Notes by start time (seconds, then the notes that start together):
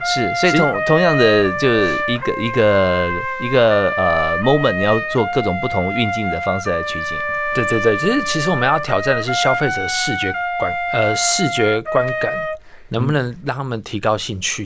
0.00 F5
0.73 D#5
1.43 D5
2.21 C5
3.69 D5
4.42 D#5
5.17 F5
6.64 D5
8.87 D#5
9.27 F5
9.60 F#5
10.33 F5
11.85 D#5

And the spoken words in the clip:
是，所以同同样的，就是一个一个一个呃 moment，你要做各种不同运镜的方式来取景。对对对，就是其实我们要挑战的是消费者视觉观呃视觉观感。能不能让他们提高兴趣？